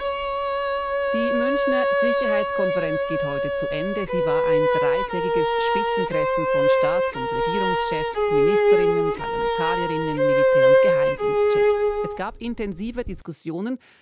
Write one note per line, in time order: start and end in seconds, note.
0.00 4.07 C#5
4.08 5.08 B4
5.08 6.10 A#4
6.11 7.12 C5
7.13 8.14 A#4
8.14 9.15 G#4
9.18 10.16 A#4
10.16 11.16 C5
11.16 12.18 G#4